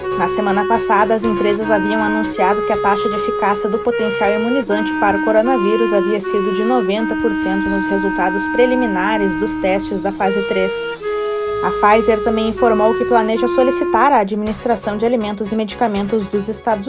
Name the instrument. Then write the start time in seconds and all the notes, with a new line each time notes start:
clarinet
0.00 F#4
1.20 F4
1.60 D#4
2.33 G#4
3.87 A#4
4.66 D#4
5.42 F4
6.20 F#4
6.93 D#4
10.21 A#4
11.00 G#4
12.53 F#4
13.32 F4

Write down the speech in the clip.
Na semana passada, as empresas haviam anunciado que a taxa de eficácia do potencial imunizante para o coronavírus havia sido de 90% nos resultados preliminares dos testes da fase 3. A Pfizer também informou que planeja solicitar à Administração de Alimentos e Medicamentos dos Estados